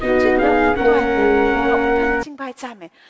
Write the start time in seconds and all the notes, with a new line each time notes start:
0.00 B3 D#4 F#4 D#5
0.38 G#4 F5
0.75 A#3 C#4 A#4 F#5
1.15 G#3
1.53 A#3